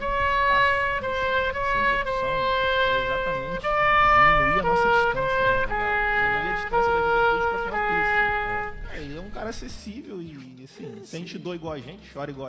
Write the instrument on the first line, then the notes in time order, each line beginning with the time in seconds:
oboe
0.00 C#5
1.02 C5
1.53 C#5
2.05 C5
3.63 D5
4.63 A#4
5.15 C5
5.69 G#4
6.71 A#4
7.72 G#4